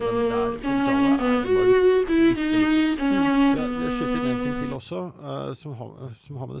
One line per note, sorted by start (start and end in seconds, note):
0.00 0.59 A#3
0.63 1.19 C#4
1.19 1.44 B3
1.44 2.04 F#4
2.08 2.36 E4
2.36 2.95 D#4
2.98 3.56 C#4
3.56 4.75 B3